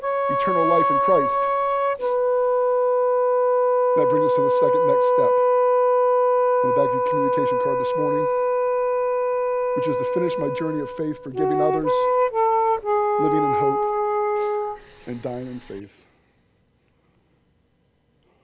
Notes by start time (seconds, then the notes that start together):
0.00 C#5
1.98 B4
11.31 F#4
11.83 B4
12.30 A4
12.82 G#4